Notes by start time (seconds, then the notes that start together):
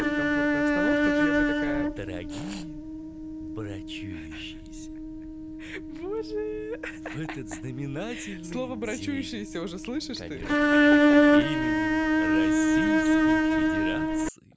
0.00 D4
1.87 D#4
10.49 D4
11.41 D#4